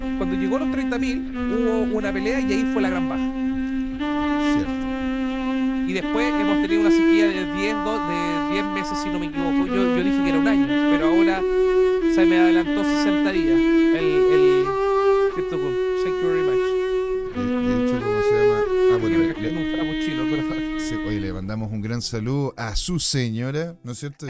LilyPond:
\new Staff \with { instrumentName = "viola" } { \time 4/4 \tempo 4 = 90 c'2 b4 c'4~ | c'2 d'4 c'4~ | c'4 d'4 e'4 d'4~ | d'2 cis'8 b8 cis'4 |
d'8 e'8 fis'4 e'4 d'4 | e'4 fis'4 g'4 fis'4~ | fis'2 b4 gis'4 | fis'8 e'8 dis'2. | }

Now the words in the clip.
cuando llegó a los 30.000, hubo una pelea y ahí fue la gran baja. Cierto. Y después hemos tenido una sequía de 10, de 10 meses, si no me equivoco. Yo, yo dije que era un año, pero ahora se me adelantó 60 días el, el CryptoBoom. Thank you very much. De, de, hecho, ¿cómo se llama? Ah, bueno, le, un frappuccino, perdón. oye, le mandamos un gran saludo a su señora, ¿no es cierto?